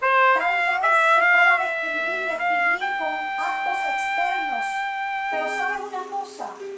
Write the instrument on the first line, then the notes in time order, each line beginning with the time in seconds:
trumpet
0.01 C5
0.40 F5
0.82 E5
1.21 F5
1.58 E5
2.38 F5
2.80 G5